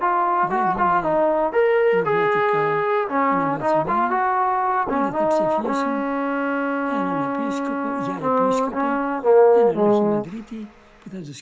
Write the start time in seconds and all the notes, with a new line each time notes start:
0.00 F4
0.50 F#4
0.77 F4
1.03 D#4
1.52 A#4
2.05 G#4
3.08 C#4
3.60 D#4
3.87 F4
4.10 F#4
4.89 C#4
5.12 D#4
5.66 C#4
8.20 C4
8.72 C#4
9.22 A#3
9.74 G#3